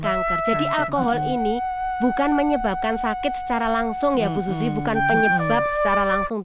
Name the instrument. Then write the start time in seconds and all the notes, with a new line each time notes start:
flute
0.02 E5
0.91 F#5
4.93 G5
5.38 D5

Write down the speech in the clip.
Mm-mm. kanker. Jadi Kanker, alkohol mm-mm. ini bukan menyebabkan sakit secara langsung ya Bu Susi, bukan penyebab mm-mm. secara langsung